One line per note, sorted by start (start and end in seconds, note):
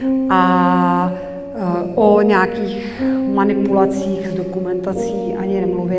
0.00 0.98 C4
0.98 1.97 C#4
1.99 2.97 A#3
2.98 3.94 C4
3.94 4.92 C#4
4.94 5.93 A#3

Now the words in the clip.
a e, o nějakých manipulacích s dokumentací ani nemluvě.